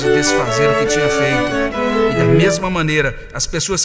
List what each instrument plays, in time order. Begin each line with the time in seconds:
0.00 cello D4, viola F#4, violin A4 F#5
0.24 viola G4, violin B4
0.43 cello A3, viola A4, violin C#5 E5
0.85 cello D4, violin D5 F#5
1.09 cello C#4
1.29 cello B3, viola D4
1.49 cello A3, viola C#4, violin C#5
1.71 cello G#3, viola B3, violin B4 E5
1.92 violin A4
2.14 cello E3, viola E4, violin G#4
2.39 violin D5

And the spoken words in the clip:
de desfazer o que tinha feito. E da mesma maneira, as pessoas